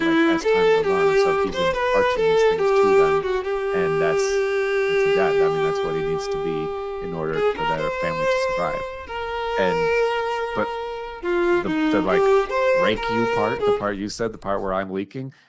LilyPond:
\new Staff \with { instrumentName = "violin" } { \time 4/4 \tempo 4 = 139 e'4 a'4 g'4. c''8 | b'4 a'4 g'4. fis'8 | g'1~ | g'1~ |
g'4 gis'8 ais'8 c''2~ | c''4 ais'2.~ | ais'2 f'4 dis'4 | g'4 c''4 ais'4. gis'8 | }